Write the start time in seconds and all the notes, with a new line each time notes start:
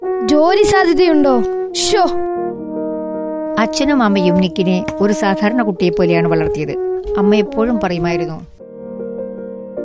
0.02 F#4
0.45 G#4
0.85 F#4
1.69 F4
2.57 D#4
4.04 D4
4.46 D#4
5.75 G#4
6.60 F#4
7.03 G#4
7.45 C#4
7.64 D#4
7.88 F4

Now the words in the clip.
ജോലി സാധ്യതയുണ്ടോ? ഷോ അച്ഛനും അമ്മയും നിക്കിനെ ഒരു സാധാരണ കുട്ടിയെ പോലെയാണ് വളർത്തിയത്. അമ്മ എപ്പോഴും പറയുമായിരുന്നു